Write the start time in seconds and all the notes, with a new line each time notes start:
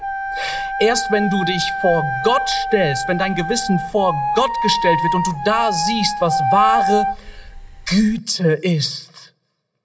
0.00 G5
3.95 G#5
4.40 A#5
5.32 G#5
6.25 G5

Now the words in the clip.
Erst wenn du dich vor Gott stellst, wenn dein Gewissen vor Gott gestellt wird und du da siehst, was wahre Güte ist,